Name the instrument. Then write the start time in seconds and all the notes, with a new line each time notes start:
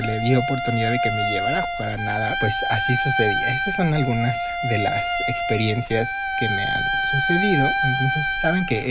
violin
0.00 F5
1.96 G5
3.93 F5
5.89 G5